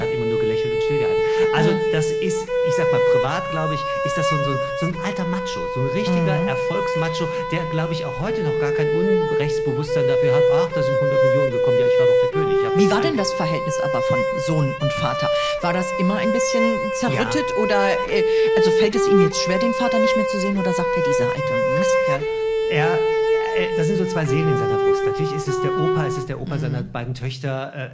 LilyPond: \new Staff \with { instrumentName = "violin" } { \time 4/4 \tempo 4 = 73 a'2. b'4 | cis''2 b'2~ | b'2 a'2 | b'4 c''4 b'4 g'4 |
c''2 d''4 c''4~ | c''4 b'4 a'4 g'8 c''8~ | c''4 b'4 c''4 a'4~ | a'4. g'4. fis'4 | }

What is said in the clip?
hat immer nur gelächelt und stillgehalten. Also das ist, ich sag mal, privat, glaube ich, ist das so ein, so, ein, so ein alter Macho, so ein richtiger Mhm. Erfolgsmacho, der, glaube ich, auch heute noch gar kein Unrechtsbewusstsein dafür hat. Ach, da sind 100 Millionen gekommen. Ja, ich war doch der König. Wie war denn das. Verhältnis aber von Sohn und Vater? War das immer ein bisschen zerrüttet oder äh, also fällt es ihm jetzt schwer, den Vater nicht mehr zu sehen oder sagt er dieser alte Mistkerl? Er, äh, das sind so zwei Seelen in seiner Brust. Natürlich ist es der Opa, es ist der Opa seiner beiden Töchter.